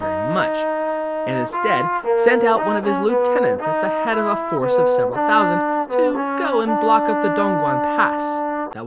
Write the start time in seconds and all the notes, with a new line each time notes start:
0.00 D#4
1.52 F4
2.03 A#3
2.57 D#4
2.83 C#4
3.07 B3
3.59 D#4
4.10 E4
4.61 B3
5.14 D4
5.88 B3
6.15 C#4
6.65 D4